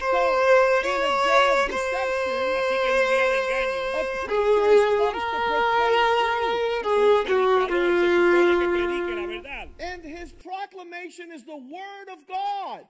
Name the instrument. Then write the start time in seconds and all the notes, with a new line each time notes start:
violin
0.00 C5
0.83 C#5
1.71 C5
4.29 G#4
5.13 A#4
6.83 G#4
7.28 F#4
7.68 F4